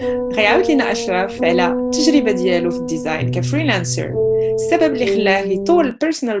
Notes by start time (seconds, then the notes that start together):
0.00 B3
0.46 A#3
1.38 B3
3.19 B2
4.12 A3
5.02 G3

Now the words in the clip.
غيعاود لينا اشرف على التجربه ديالو في ال design ك freelancer السبب اللي خلاه يطور ال personal